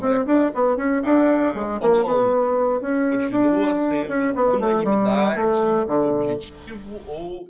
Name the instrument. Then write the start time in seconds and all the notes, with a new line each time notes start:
bassoon
0.00 C4
0.26 D4
0.54 B3
0.76 C#4
1.04 D4
1.54 G#3
1.81 A#3
2.05 B3
2.80 C#4
3.31 D4
4.08 C#4
4.35 B3
4.59 A3
4.83 G3
5.35 A3
5.87 D3